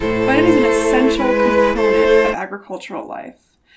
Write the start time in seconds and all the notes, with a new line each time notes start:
0.00 A2 E4 A4 C5
0.58 A3
1.16 G#3 B4
1.76 A3 A4 C5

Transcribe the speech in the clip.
but it is an essential component of agricultural life.